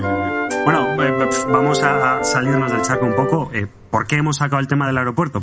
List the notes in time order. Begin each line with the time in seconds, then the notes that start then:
0.00 D4 F4 B4 F5
0.26 A4
0.47 B3 D4 G4 G5
0.96 C4 E5
1.18 B3
1.46 A3 A4 F5
1.68 G3
1.92 A3
2.17 B3 D4
2.42 C4 E4 G4 E5
2.66 F4 A4
2.89 G3 G4 B4 D5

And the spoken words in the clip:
Bueno, eh, vamos a salirnos del charco un poco. Eh, ¿Por qué hemos sacado el tema del aeropuerto?